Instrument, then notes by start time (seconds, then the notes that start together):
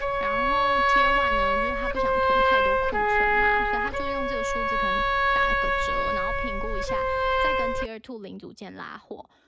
oboe
0.00 C#5
1.94 C5
2.92 G#4
3.92 C#5
6.87 C5